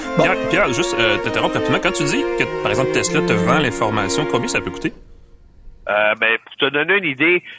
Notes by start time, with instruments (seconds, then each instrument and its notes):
0.00 cello A3, viola C4, violin C5 F5
0.32 violin D#5
0.48 violin F5
0.63 cello A#3, viola F4, violin A#4 C#5
1.23 cello C4, viola D#4, violin D#5
1.53 violin A4
1.82 cello A#3, viola F4, violin A#4 C#5
2.16 violin C5
2.46 cello D#3, viola F#4
3.05 cello F3, viola F4, violin A4
3.36 viola D#4
3.65 cello A#3, viola C#4, violin F4 A#4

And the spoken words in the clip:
Bon. Pierre, Pierre, juste euh, t'interrompre rapidement. Quand tu dis que, par exemple, Tesla te vend l'information, combien ça peut coûter? Euh, ben, pour te donner une idée,